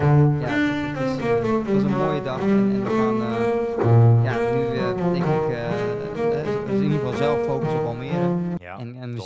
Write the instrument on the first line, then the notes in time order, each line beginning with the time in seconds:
double bass
0.00 D3
0.48 D4
0.95 C4
1.20 A#3
1.42 A3
1.65 G3
1.89 F#3
2.39 G3
2.88 A3
3.31 A#3
3.82 A#2
4.31 A#3
4.77 F#3
4.98 F3
5.24 D#3
5.69 G#3
6.15 A#3
6.45 G#3
6.66 G3
6.89 G#3
7.15 A#3
7.62 D#3
8.09 F3